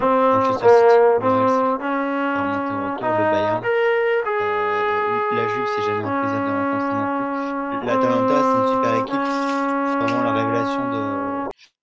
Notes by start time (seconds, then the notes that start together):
0.00 C4
0.60 A#3
1.21 C4
1.79 C#4
3.01 D#4
3.63 A#4
4.25 G#4
6.04 C#4
7.88 C4
9.07 C#4